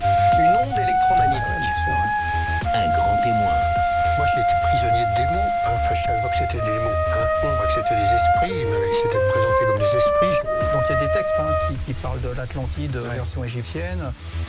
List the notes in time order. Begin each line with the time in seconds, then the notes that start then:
0.00 F5
0.68 F#5
1.33 G#5
2.64 F5
6.55 D#5
7.82 F5
8.48 A#4
9.12 C5
9.78 D5
10.43 D#5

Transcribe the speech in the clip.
une onde électromagnétique. un grand témoin, Moi, j'ai été prisonnier de démons. hein. Enfin, je savais pas que c'était des démons. Hein. Je crois que c'était des esprits. Ils s'étaient présentés comme des esprits. Donc il y a des textes hein, qui, qui parlent de l'Atlantide version égyptienne.